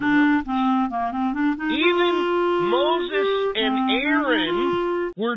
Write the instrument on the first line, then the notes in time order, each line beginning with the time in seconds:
clarinet
0.00 D4
0.45 C4
0.90 A#3
1.11 C4
1.33 D4
1.56 D#4
1.79 F4
3.09 G4
3.58 C4
4.01 D4
4.23 D#4
4.45 F4